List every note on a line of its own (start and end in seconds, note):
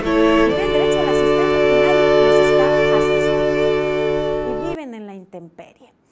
0.00 0.50 A3
0.00 0.54 E4
0.00 4.75 A4
0.00 0.49 C#5
0.49 4.75 D3
0.49 4.74 D5
0.56 4.75 F#4